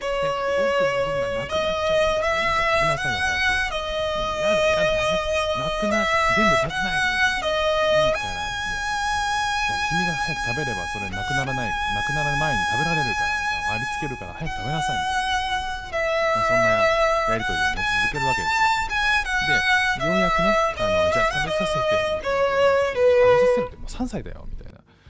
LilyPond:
\new Staff \with { instrumentName = "violin" } { \time 4/4 \tempo 4 = 81 cis''2 dis''4 e''4 | fis''4 dis''2. | e''4 fis''4 dis''4 gis''4~ | gis''2. fis''8 gis''8~ |
gis''2.~ gis''8 fis''8~ | fis''4. e''2 fis''8 | gis''8 a''4 gis''8 fis''4 e''4 | dis''8 e''16 fis''16 dis''4 cis''4 b'4 | }